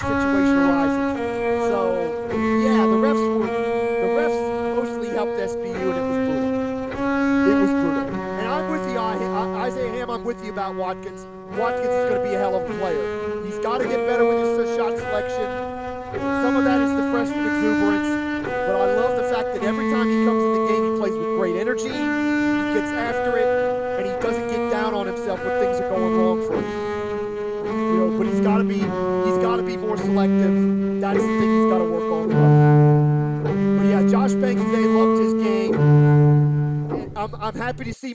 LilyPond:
\new Staff \with { instrumentName = "double bass" } { \time 4/4 \tempo 4 = 52 cis'4 ais4 a4 ais4~ | ais4 c'4 cis'4 fis4~ | fis2 b4 gis4 | ais4 b4 cis'4 d'4 |
b4 a2 d'4 | b4 ais4 b8 a8 gis4 | a8 g8 fis4 g4 a4 | d4 g4 a4 d4 | }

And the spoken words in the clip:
situation arises. So yeah, the refs were the refs mostly helped SBU, and it was brutal. It was brutal. And I'm with you, Isaiah Ham. I'm with you about Watkins. Watkins is going to be a hell of a player. He's got to get better with his uh, shot selection. Some of that is the freshman exuberance, but I love the fact that every time he comes in the game, he plays with great energy. He gets after it, and he doesn't get down on himself when things are going wrong for him. You know, but he's got to be he's got to be more selective. That's the thing he's got to work on the most. But yeah, Josh Banks today loved his game. I'm I'm happy to see